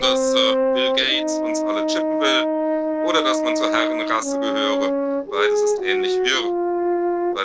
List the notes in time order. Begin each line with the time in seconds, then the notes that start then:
0.00 C4
1.06 D#4
4.20 C#4
5.26 G#4
5.78 F#4
6.33 F4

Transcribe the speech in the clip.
dass äh, Bill Gates uns alle chippen will, oder dass man zur Herrenrasse gehöre. Beides ist ähnlich wirr. Bei